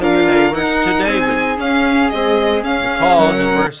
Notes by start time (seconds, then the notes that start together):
0.00 D4 F4 A#4 F5
0.51 D#4 F#5
1.04 C4 G#4 G#5
1.57 C#4 F5
2.09 G#3 C4 D#5
2.63 C#4 F5
3.17 F#3 A#4 F#5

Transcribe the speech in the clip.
of your neighbors, to David. Because, in verse